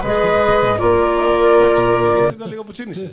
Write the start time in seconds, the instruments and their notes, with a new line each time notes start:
0.00 bassoon G#3, clarinet G#4, viola B4, flute D#5
0.77 bassoon A#3, clarinet F4, viola A#4, flute D5